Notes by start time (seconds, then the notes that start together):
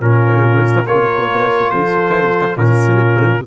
0.00 A#2 C#4 F4 A#4
0.86 A#3 F4 A#4 C#5
1.70 F3 A4 C5
2.56 A#2 C#4 F4 A#4